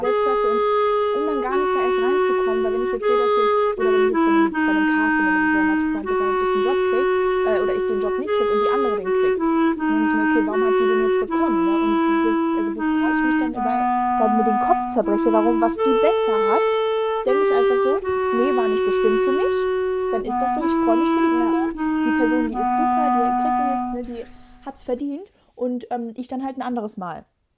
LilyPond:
\new Staff \with { instrumentName = "clarinet" } { \time 4/4 \tempo 4 = 80 gis'2 fis'2 | gis'4 fis'8 e'8 dis'2 | fis'2. gis'4 | fis'8 e'8 dis'4 fis'4 e'4~ |
e'4 dis'4 b2 | e'4 a'2 g'4 | fis'2. b8 e'8~ | e'4 dis'4 b2 | }